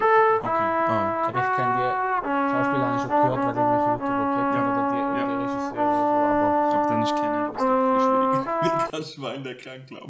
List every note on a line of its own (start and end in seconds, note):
0.00 0.40 A4
0.44 1.33 E4
1.34 2.22 F#4
2.23 3.08 C#4
3.08 3.31 D4
3.34 3.54 C#4
3.54 3.98 D4
3.98 5.75 C#4
5.75 7.53 D4
7.58 8.45 C4
8.45 8.90 E4